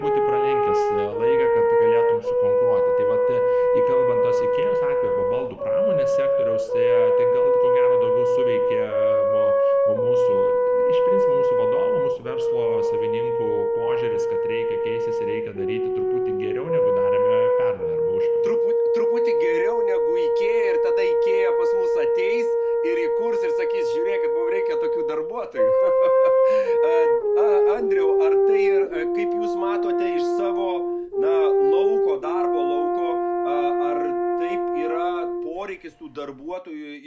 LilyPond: \new Staff \with { instrumentName = "horn" } { \time 4/4 \tempo 4 = 54 gis'4 ais'4 b'2~ | b'4 cis''4 b'2 | cis''4 b'2 ais'4~ | ais'2 fis'4 b'4 |
ais'1~ | ais'2. c''4 | ais'8 gis'8 g'4 f'2 | g'4 f'2. | }